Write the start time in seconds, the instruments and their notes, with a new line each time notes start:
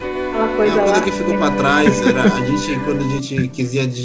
0.00 cello B3, viola D4, violin F#4 B4
1.06 cello G3, violin B4